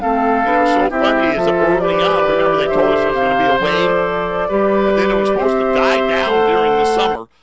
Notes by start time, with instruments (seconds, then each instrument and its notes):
0.00 bassoon A3, clarinet C4, oboe A4, flute F5
0.45 bassoon B3, clarinet D4
0.89 bassoon C4, clarinet E4, oboe G4, flute E5
1.35 bassoon F3, clarinet F4, oboe A4
1.79 clarinet G4, oboe B4, flute D5
2.25 bassoon E3
2.66 bassoon D3, oboe C5, flute E5
3.13 bassoon C3, flute F5
3.59 bassoon F3, clarinet A4, flute D5
4.48 bassoon G3, clarinet G4, oboe B4
5.37 bassoon C4, oboe C5, flute E5
6.25 bassoon A3, clarinet A4, flute F#5